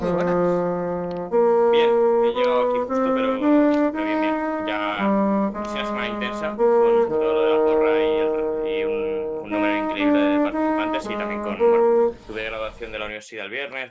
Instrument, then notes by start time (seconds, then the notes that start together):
bassoon
0.00 F3
1.30 A#3
2.33 B3
2.88 C4
3.40 D4
3.92 D#4
4.98 G3
5.53 G#3
6.57 A#3
7.08 D#3
9.50 D#4
9.98 D4
10.51 D#4
11.03 G#3
11.58 A#3